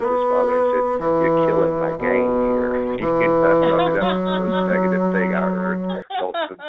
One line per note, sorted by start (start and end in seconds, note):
0.00 0.99 B3
0.99 1.97 E3
1.97 2.97 B2
3.00 3.99 E3
3.99 5.99 F#3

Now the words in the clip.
at his father and said, "You're killing my game here." you know, I mean, that was the most negative thing I heard the,